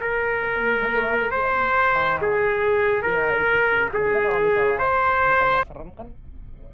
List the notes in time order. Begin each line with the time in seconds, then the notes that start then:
0.00 A#4
1.31 C5
2.21 G#4
3.02 A#4
3.93 G#4
4.78 C5